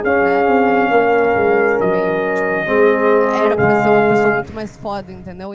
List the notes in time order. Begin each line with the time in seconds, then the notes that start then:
0.00 C#4 G#4 F5
0.47 C4
0.90 A#3 A#4
1.35 G#3
1.80 F#3 D#5
2.66 G#3 C4 G#4
3.55 C#3 G#3 F5